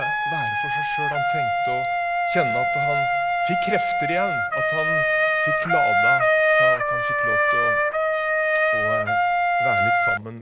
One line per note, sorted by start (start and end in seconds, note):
0.00 1.13 G#5
1.13 4.51 F5
4.51 5.64 D#5
5.68 6.20 F5
6.20 6.76 D#5
6.78 7.91 D5
7.92 9.05 D#5
9.06 10.17 F5